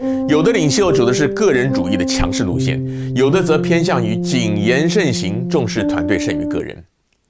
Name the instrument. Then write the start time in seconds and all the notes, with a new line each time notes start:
tuba
0.00 C4
0.86 G3
1.67 C4
2.51 C3
3.30 F3
5.76 D4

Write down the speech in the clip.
有的领袖走的是个人主义的强势路线，有的则偏向于谨言慎行，重视团队胜于个人。